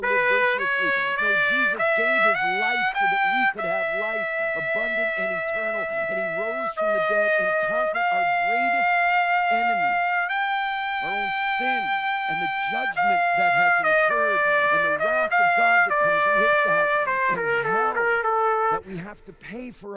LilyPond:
\new Staff \with { instrumentName = "trumpet" } { \time 4/4 \tempo 4 = 102 b'4 cis''4 d''4 e''4 | fis''4 g''4 e''2~ | e''2.~ e''8 dis''8~ | dis''4. f''2~ f''8~ |
f''4. g''2~ g''8~ | g''2 f''4. dis''8 | d''4. dis''8 f''4 d''4~ | d''4 c''8 ais'8 a'8 ais'8 a'4 | }